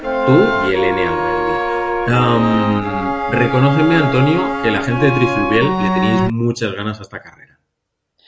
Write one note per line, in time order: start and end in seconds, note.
0.00 0.71 A3
0.00 0.70 C4
0.00 0.71 C5
0.00 0.73 F5
0.71 2.10 A#3
0.71 2.10 F4
0.71 2.08 A#4
0.71 2.12 C#5
2.08 2.82 C4
2.08 2.79 D#4
2.08 4.87 G#4
2.08 2.82 D#5
2.79 4.89 C#4
2.79 5.60 C#4
2.79 4.89 F5
4.89 5.60 F4
4.89 6.28 C#5
4.89 5.59 G#5
5.60 6.30 F#3
5.60 6.30 F#4
5.60 6.30 A#5